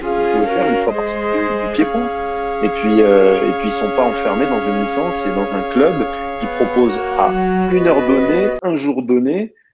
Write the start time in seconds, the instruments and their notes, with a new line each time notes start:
0.00 cello C#4, clarinet F4, viola G#4, flute F5
0.45 clarinet F#4, viola A#4
0.87 cello G#3, clarinet G#4, viola C5, flute D#5
1.76 cello C#4, viola C#5, flute F5
6.41 cello B3
6.85 cello A#3, clarinet F#4, flute F#5
7.27 cello F#3
7.69 cello B3, viola B4, flute D#5